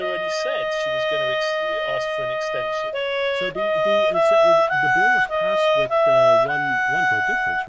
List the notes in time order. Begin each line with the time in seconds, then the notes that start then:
0.00 D#5
2.93 C#5
3.55 D#5
4.13 E5
4.69 F#5
5.29 D#5
5.89 E5
6.47 F#5